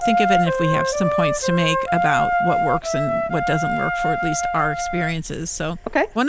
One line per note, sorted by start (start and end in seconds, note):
0.00 0.45 F5
0.45 0.92 C5
0.92 1.39 D5
1.41 1.86 C5
1.86 2.80 F5
2.82 3.29 E5
3.29 5.16 F5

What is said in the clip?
think of it and if we have some points to make about what works and what doesn't work for at least our experiences. So Okay. one